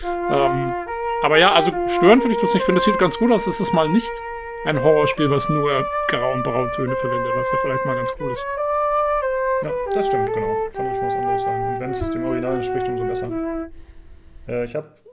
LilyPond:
\new Staff \with { instrumentName = "flute" } { \time 4/4 \tempo 4 = 140 f'2 ais'4 gis'8 g'8 | f'4 ais'4 c''4 ais'4~ | ais'2. c''4 | d''1 |
c''2. b'8 cis''8 | d''4. c''4 b'8 g'4 | a'4 g'2~ g'8 fis'8 | e'4 fis'2 e'4 | }